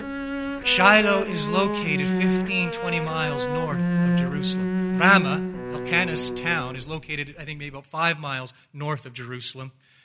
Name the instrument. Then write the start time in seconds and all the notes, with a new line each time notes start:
cello
0.00 C#4
0.62 B3
0.95 A3
1.26 G#3
1.85 F#3
2.46 A#3
3.08 B3
3.70 F3
4.32 F#3
5.54 B2